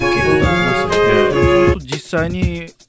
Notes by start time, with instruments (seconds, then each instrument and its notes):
0.00 tuba C#3, viola F4, trumpet C#5, violin G#5
0.21 tuba D#3, viola F#4
0.43 tuba F3, viola G#4, violin F5
0.67 tuba F#3
0.89 tuba G#3, trumpet C5, violin D#5
1.08 viola F#4
1.29 tuba C#3, viola F4, trumpet G#4, violin C#5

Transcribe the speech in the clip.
結構経ちましたよね。ええ本当実際に、ね、